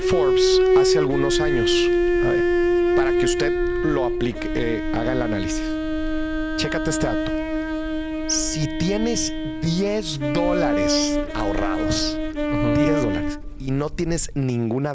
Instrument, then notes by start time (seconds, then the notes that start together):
viola
0.00 F#4
1.11 F4
4.33 D#4
10.19 D4
11.27 D#4
12.34 D4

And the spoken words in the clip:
Forbes hace algunos años A ver. para que usted lo aplique, eh, haga el análisis. Chécate este dato. Si tienes 10 dólares ahorrados, 10 dólares, y no tienes ninguna